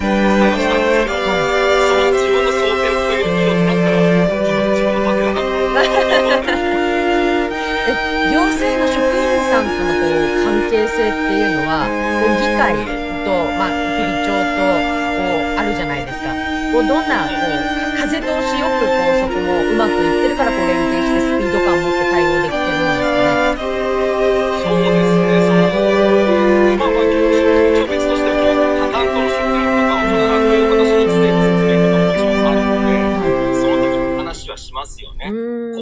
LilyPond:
<<
  \new Staff \with { instrumentName = "violin" } { \time 4/4 \tempo 4 = 56 g''4 f''4 e''4 d''4~ | d''4 dis''4 f''4 g''4 | gis''2 g''4 gis''4 | f''2. g''4~ |
g''4 a''4 ais''2 | a''4 g''8 f''8 dis''4 d''4~ | d''4 c''4 d''4 e''4~ | e''4 d''2 c''4 | }
  \new Staff \with { instrumentName = "violin" } { \time 4/4 b'8 c''8 d''4 c''2 | b'4 c''4 ais'2 | c''4 ais'2 c''4 | ais'1~ |
ais'4 c''4 ais'4 c''4~ | c''4 d''4 c''2 | b'4 a'4 g'2 | a'2 g'2 | }
  \new Staff \with { instrumentName = "viola" } { \time 4/4 d'4 g'2 a'4 | g'2 f'4 dis'4~ | dis'4 f'4 dis'2 | d'2. dis'4~ |
dis'2 f'4 c'4 | f'4 d'4 g'4 gis'4 | g'8 f'8 e'4 d'4 c'4~ | c'2 b4 e'4 | }
  \new Staff \with { instrumentName = "cello" } { \time 4/4 g8 a8 b4 c'4 f4 | g4 c'4 d'4 dis'4 | c'4 d'4 dis'4 gis4 | ais2. dis'4 |
d'4 c'4 d'4 e'4 | f'4 b4 c'4 f4 | g4 a4 b4 c'4 | a4 f4 g4 c4 | }
>>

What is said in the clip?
お伝えはしたんですけど、はい。その自分の想定を超える議論になったら、うんちょっと自分の負けだなとか思う思ったりしますけど。え、行政の職員さんとのこう、関係性っていうのは、こう、議会と、まあ、首長と、こう、あるじゃないですか。こう、どんうんなうん、こう、か風通しよく、こう、そこもうまくいってるから、こう、連携してスピード感持って対応できてるんですかね？そうですね、その、まあまあ、ぎその首長別としては、担担当の職員とかは必ず私に事前に説明とかももちろんあるので、はい。その時に話はしますようね。